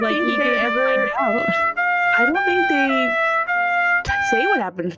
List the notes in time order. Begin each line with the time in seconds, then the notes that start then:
0.00 D5
1.16 E5
1.76 F5
2.34 G5
2.88 E5
3.47 F5
4.06 G5